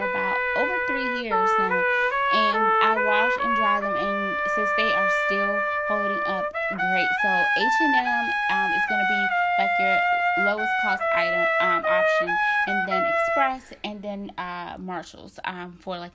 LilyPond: \new Staff \with { instrumentName = "trumpet" } { \time 4/4 \tempo 4 = 142 b'2. a'4 | b'4 cis''4 a'4 b'4 | cis''4 d''2.~ | d''2.~ d''8 e''8 |
fis''4 gis''4 a''4 gis''4~ | gis''4 fis''4 f''2~ | f''4 fis''4 e''2 | dis''4 gis''4 fis''8 e''4. | }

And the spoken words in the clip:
about over 3 years now and I wash and dry them and since they are still holding up great. So H&M um, is going to be like your lowest cost item um, option and then Express and then uh, Marshalls um, for like